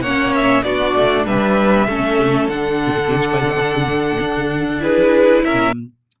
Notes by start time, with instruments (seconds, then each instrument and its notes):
0.00 cello A#3, viola C#4, violin C#5 F#5
0.35 violin E5
0.63 cello B3, viola D4, violin F#4 D5
0.94 cello A3
1.25 cello G3, violin B4 E5
1.87 cello A3, viola C#4, violin A4
2.48 cello D3, viola D4, violin F#5
4.19 cello D4
4.79 viola E4, violin G#4 B4
5.44 cello C#4, violin A#4 E5